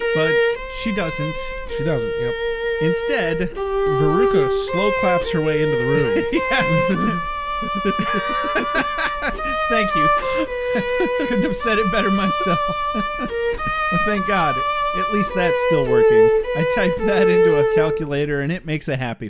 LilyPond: \new Staff \with { instrumentName = "viola" } { \time 4/4 \tempo 4 = 106 ais'4 c''2 ais'4~ | ais'2~ ais'16 g'4.~ g'16~ | g'16 c''4 ais'2 c''8.~ | c''16 d''2.~ d''8.~ |
d''8 dis''4 d''8 c''8 b'4.~ | b'8 d''2. ais'8 | dis''4 d''2 b'4 | a'4 b'4 a'2 | }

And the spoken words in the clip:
But she doesn't. She doesn't. Yep. Instead, Veruca slow claps her way into the room. Thank you. Couldn't have said it better myself. well, thank God. At least that's still working. I type that into a calculator and it makes a happy